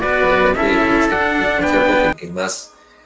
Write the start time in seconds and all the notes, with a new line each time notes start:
0.00 B3 F#4 B4 D5
0.54 C#4 E4 A4 E5
1.08 D4 F#5
1.61 B3 B4 G5